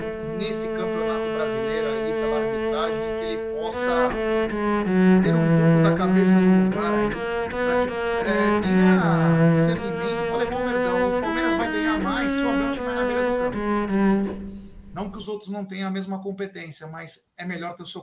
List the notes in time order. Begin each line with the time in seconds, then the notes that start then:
0.00 A3
3.72 B3
4.12 A3
4.50 G#3
4.85 F#3
5.24 E3
5.97 F#3
6.74 G#3
7.12 A#3
7.51 B3
7.88 A#3
8.25 G#3
8.63 F#3
9.00 E3
9.77 A#3
10.52 B3
11.23 E4
11.63 D#4
12.03 C#4
12.77 B3
13.54 G#3
13.88 G3